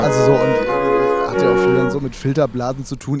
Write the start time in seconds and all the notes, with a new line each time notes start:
0.00 G#3 D#4 G#4 B4
0.34 A#4
0.66 C#3 F4 G#4
1.30 F#3 C#4 F#4 A#4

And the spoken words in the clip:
Also, so, und äh, hat ja auch viel dann so mit Filterblasen zu tun.